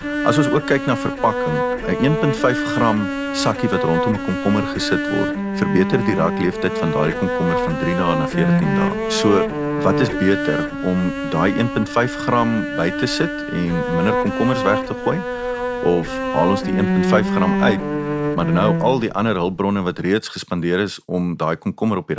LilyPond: \new Staff \with { instrumentName = "cello" } { \time 4/4 \tempo 4 = 101 d'4 cis'4 b4 a4 | d'4 cis'4 b4 cis'4 | d'4 g2 a4 | b4 c'4 f8 g8 a4 |
d4 d'4 cis'2 | d'2. b4 | c'4 b2 c'4 | fis4 g4 d4 e4 | }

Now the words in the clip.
As ons ook kyk na verpakking, 'n 1.5 gram sakkie wat rondom 'n komkommer gesit word, verbeter die raakleeftyd van daardie komkommer van 3 dae na 14 dae. So wat is beter om daai 1.5 gram by te sit en minder komkommers weg te gooi of haal ons die 1.5 gram uit maar nou al die ander hulpbronne wat reeds gespandeer is om daai komkommer op die